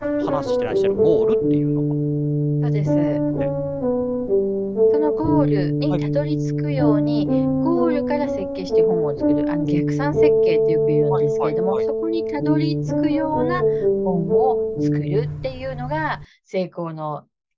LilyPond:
\new Staff \with { instrumentName = "tuba" } { \time 4/4 \tempo 4 = 126 d'8 cis'8 b8 g8 a4 d4~ | d2 d'4 cis'4 | b4 g4 a4 d4~ | d2~ d16 d'4 c'8.~ |
c'16 b4 cis'4 a4 d'8.~ | d'16 d4 a2~ a8.~ | a2 d4 d'8 cis'8 | b8 a8 g4 a4 d4 | }